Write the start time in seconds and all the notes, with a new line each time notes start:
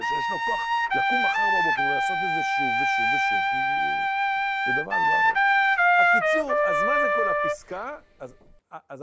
0.00 A#5
0.90 G5
1.34 A5
1.77 G5
4.89 A5
5.35 G5
5.77 F5
6.21 D#5
6.48 D5